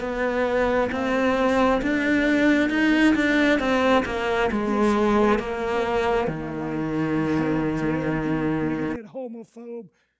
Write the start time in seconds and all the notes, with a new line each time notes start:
0.00 B3
0.92 C4
1.82 D4
2.69 D#4
3.15 D4
3.59 C4
4.05 A#3
4.51 G#3
5.39 A#3
6.27 D#3